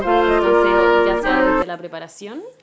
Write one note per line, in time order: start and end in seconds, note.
0.00 0.43 A3
0.00 1.21 F4
0.00 0.41 C5
0.00 0.24 F5
0.27 0.41 D#5
0.41 1.25 A#3
0.41 1.22 A#4
0.41 1.22 D5
1.21 1.62 D#4
1.21 1.42 G4
1.21 1.62 C5
1.27 1.62 C4
1.45 1.62 A4